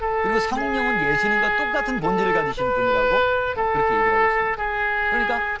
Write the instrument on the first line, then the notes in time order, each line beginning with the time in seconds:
oboe
0.00 A4
0.55 G#4
2.02 A4
2.57 B4
3.56 A4
4.57 G#4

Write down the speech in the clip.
그리고 성령은 예수님과 똑같은 본질을 가지신 분이라고 아, 그렇게 얘기를 하고 있습니다. 그러니까